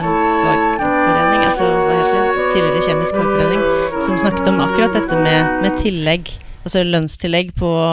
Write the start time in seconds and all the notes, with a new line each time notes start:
0.00 A3 E4 C#5 A5
0.77 B3 D4 D5 G5
1.18 E4
1.54 A#3 F#4 C#5 F#5
2.35 B3 D5
3.11 G3 G4 B4
3.51 E3 C#5
3.91 C#3 E4 A#4
4.10 G#4
4.29 F#3 C#4 A#4
4.69 F#4
4.90 E4
5.05 B2 D#4 F#4 B4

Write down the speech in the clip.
fagforening, altså hva heter det, tidligere kjemisk fagforening, som snakket om akkurat dette med, med tillegg, altså lønnstillegg på,